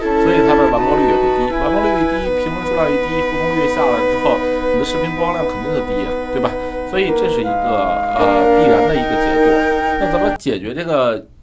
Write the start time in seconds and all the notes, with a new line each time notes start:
0.00 C#4 E4 A4 A5
0.75 D#4 F#4 B4
1.49 E4 G#5
2.22 B3 D#4 F#5
7.06 A#3
7.42 G#3 F5
8.16 A#3 D4 A#4
8.91 D#3 D#4 G5
9.99 D4